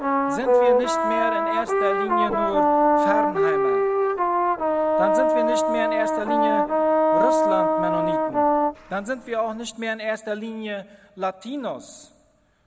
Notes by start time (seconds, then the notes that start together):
0.00 C#4
0.45 B3
0.83 E4
1.68 G4
2.09 F4
2.32 E4
2.52 D4
3.34 G4
4.17 F4
4.59 D#4
6.27 D4
6.68 D#4
8.32 D4